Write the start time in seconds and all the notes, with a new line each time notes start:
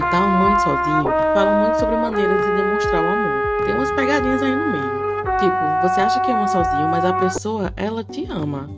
0.00 F4
1.06 D#4
2.12 G#4
5.25 F#4